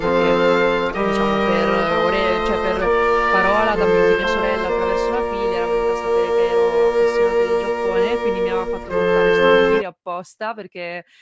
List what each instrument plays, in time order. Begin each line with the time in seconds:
0.00 bassoon F3, trombone C4, viola A4, oboe F5
0.93 bassoon G3, trombone G4, viola A#4, oboe D#5
1.86 bassoon A3, trombone F4, viola C5
2.80 bassoon A#3, viola A#4, oboe D5
3.73 bassoon F3, viola A4, oboe C5
4.21 bassoon A3, viola C5
4.66 bassoon A#3, oboe D5
5.14 viola A#4
8.89 bassoon F3, viola A4, oboe C5
9.37 trombone C4